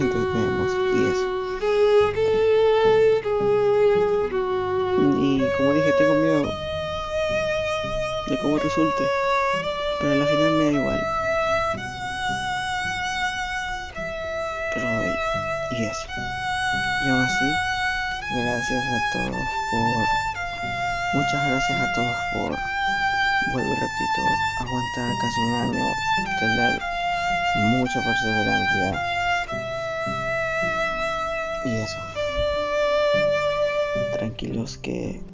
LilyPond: \new Staff \with { instrumentName = "violin" } { \time 4/4 \tempo 4 = 56 fis'4. gis'8 a'4 gis'4 | fis'4 cis''4 dis''2 | cis''4 d''4 e''4 fis''4~ | fis''4 e''2 fis''4~ |
fis''4 gis''4 a''4 f''4~ | f''4 g''4 a''4 ais''4 | a''8 g''8 f''4 g''4 f''8 e''8~ | e''2 d''2 | }